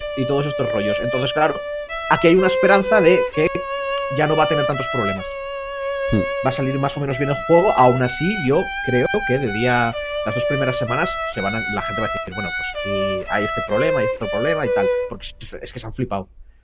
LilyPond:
\new Staff \with { instrumentName = "violin" } { \time 4/4 \tempo 4 = 127 d''1 | e''4 c''4 b'4 cis''4~ | cis''4 d''4 e''4 cis''4~ | cis''2. e''4~ |
e''4 fis''4 g''2 | fis''4 d''2 e''4 | fis''4 e''4 fis''4 d''4 | e''4 c''4 d''4 b'4 | }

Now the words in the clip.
y todos estos rollos. Entonces, claro, aquí hay una esperanza de que ya no va a tener tantos problemas. Hmm. Va a salir más o menos bien el juego. Aún así, yo creo que de día, las dos primeras semanas, se van a- la gente va a decir, bueno, pues aquí hay este problema, hay otro problema y tal. Porque es, que se han flipado.